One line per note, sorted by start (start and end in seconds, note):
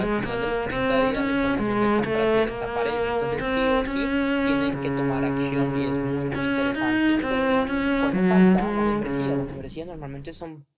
0.00 0.23 G#3
0.24 0.69 A#3
0.70 1.14 C4
1.14 1.58 C#4
1.58 2.03 G#3
2.04 2.48 A3
2.48 3.38 A#3
3.40 3.85 C4
3.86 4.73 C#4
4.73 6.31 C#3
6.34 6.74 C#4
6.74 7.19 D#4
7.22 7.67 C4
7.67 8.12 C#4
8.12 8.58 F#3
8.60 9.02 G#3
9.02 9.48 C#3